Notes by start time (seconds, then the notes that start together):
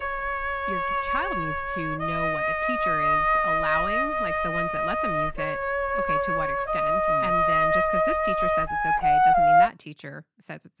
0.00 C#5
1.98 D#5
5.36 C#5
6.66 D#5
8.66 G#5
9.00 F#5
9.34 F5